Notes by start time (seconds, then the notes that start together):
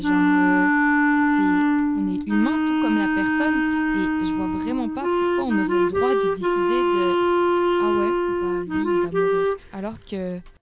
0.00 D4
2.26 D#4
5.00 F4
5.46 D#4
5.67 F4
5.91 G4
6.40 F4
8.67 D#4
8.83 F4
9.12 G4